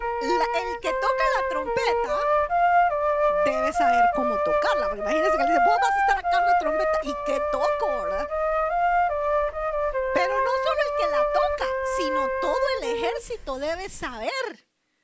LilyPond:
\new Staff \with { instrumentName = "flute" } { \time 4/4 \tempo 4 = 145 ais'2 c''2 | ais'4 d''4 f''4 d''4~ | d''8 dis''8 f''4 d''2 | dis''4 f''4 g''4 f''4 |
dis''4 d''2. | dis''4 f''4 d''4 dis''8 d''8 | c''2 d''2 | c''2. ais'4 | }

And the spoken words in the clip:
el que toca la trompeta debe saber cómo tocarla, porque imagínense que le dice, vos vas a estar a cargo de trompeta, ¿y qué toco, verdad? Pero no solo el que la toca, sino todo el ejército debe saber